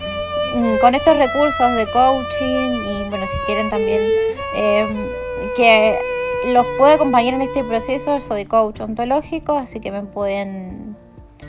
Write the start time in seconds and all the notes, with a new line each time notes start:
0.00 D5
0.61 C5
0.93 D5
1.22 E5
1.84 D5
3.11 C#5
3.72 A4
4.35 C#5
4.94 B4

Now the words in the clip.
Mm, con estos recursos de coaching y bueno, si quieren también em, que los puedo acompañar en este proceso, soy coach ontológico, así que me pueden